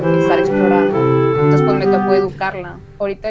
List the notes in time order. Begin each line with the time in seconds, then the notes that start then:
0.00 E3 E4 G4 C5
0.23 F#3
0.46 G3 D4 B4
0.90 C3 E4 A4
1.36 D3 D4 F#4
1.57 C4
1.78 G3 B3 G4